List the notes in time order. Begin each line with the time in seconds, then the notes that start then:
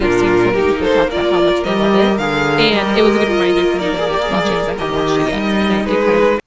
0.00 A#2 D4 F4 A#4
0.53 A#3 D#4 G4
0.80 A4 C5
1.10 F4 A#4 D5
1.63 G3 G4 D#5
2.17 D3 G#4 F5
2.71 G3 G4 D#5
2.99 G#3
3.25 A#3 F4
3.79 D#4 D5
3.97 G#4
4.09 G4
4.20 G#4
4.77 D#3 G4 D#5
5.30 G3 D#4
5.85 G#3 G#4 B4